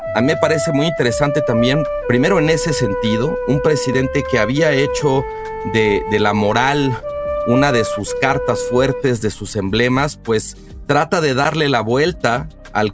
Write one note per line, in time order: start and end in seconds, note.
0.00 1.00 E5
1.03 2.02 D5
2.02 4.01 B4
4.01 4.51 C5
4.55 5.00 B4
5.00 7.00 A4
7.01 8.01 D5
8.05 9.05 B4